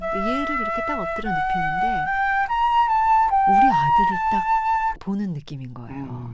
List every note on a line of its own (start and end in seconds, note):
0.00 1.23 E5
1.23 2.05 F#5
2.05 2.47 G5
2.48 2.88 A#5
2.88 3.29 A5
3.30 3.70 G5
3.70 4.11 A#5
4.11 4.93 A5